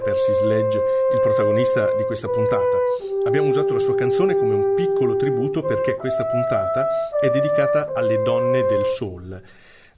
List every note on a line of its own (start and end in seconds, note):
0.00 2.24 C5
2.24 2.99 B4
3.00 5.61 G4
5.61 5.99 C5
6.00 7.12 E5
7.12 7.87 D5
7.87 9.00 C5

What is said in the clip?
Percy Sledge il protagonista di questa puntata. Abbiamo usato la sua canzone come un piccolo tributo perché questa puntata è dedicata alle donne del soul.